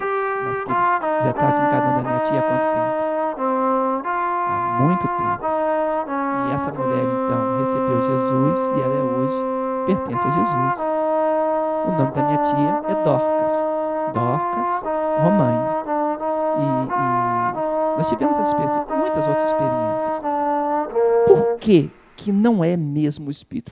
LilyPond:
\new Staff \with { instrumentName = "trombone" } { \time 4/4 \tempo 4 = 89 g'4 f'8 dis'8 d'4 dis'4~ | dis'4 c'4 f'2 | dis'4 cis'4 c'2~ | c'2. f'4 |
dis'2 d'4 dis'4~ | dis'4 f'4 dis'4. d'8 | dis'4 f'4 dis'4 d'4 | dis'2 d'4 ais4 | }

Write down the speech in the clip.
mas que ele já estava enganando a minha tia há quanto tempo? Há muito tempo. E essa mulher então recebeu Jesus e ela é hoje pertence a Jesus. O nome da minha tia é Dorcas. Dorcas Romanha. E, e nós tivemos essa experiência, muitas outras experiências. Por que, que não é mesmo o Espírito?